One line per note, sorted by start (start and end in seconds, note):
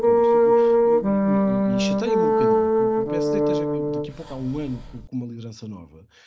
0.00 1.02 A#3
1.02 2.03 G3
2.03 3.04 A3
3.04 4.05 D3